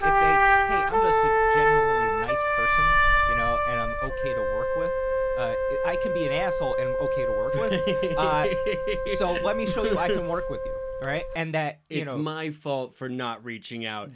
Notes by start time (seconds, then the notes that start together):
0.00 G4
0.91 A4
2.27 D5
4.09 C5